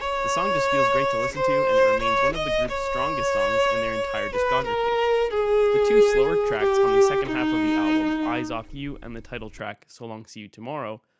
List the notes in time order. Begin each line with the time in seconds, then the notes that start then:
0.00 C#5
1.35 C5
2.00 C#5
2.34 D#5
2.68 C#5
4.32 B4
4.64 A#4
5.30 G#4
6.59 G4
7.27 D#4